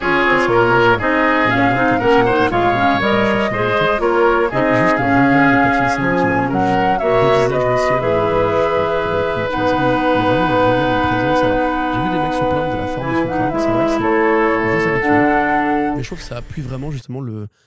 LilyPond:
<<
  \new Staff \with { instrumentName = "flute" } { \time 4/4 \tempo 4 = 120 cis''2 dis''4 f''4 | fis''4 f''4 dis''2 | cis''4 dis''4 f''2 | gis''4 fis''4 e''4 dis''4 |
e''2. fis''4~ | fis''1~ | fis''2 gis''8 fis''8 e''4 | cis''2 fis''2 | }
  \new Staff \with { instrumentName = "oboe" } { \time 4/4 gis'4 ais'4 gis'2 | ais'8 c''8 cis''2 c''4 | ais'4 gis'2.~ | gis'4 ais'4 cis''4 b'4~ |
b'1~ | b'1~ | b'1 | a'1 | }
  \new Staff \with { instrumentName = "clarinet" } { \time 4/4 f'2 dis'4 cis'8 dis'8 | cis'8 dis'8 f'8 cis'8 ais'4 gis'4 | f'4 dis'4 cis'2~ | cis'2 fis'2 |
gis'2. dis'4~ | dis'1~ | dis'2 e'8 dis'8 e'4~ | e'2 d'2 | }
  \new Staff \with { instrumentName = "bassoon" } { \time 4/4 cis'8 c'8 ais4 c'4 cis'8 c'8 | ais4 gis4 g4 gis4 | ais4 c'4 cis'2 | f4 fis4 ais4 b4 |
e2. b4~ | b1~ | b2 e4 gis4 | a4 a,4 d2 | }
>>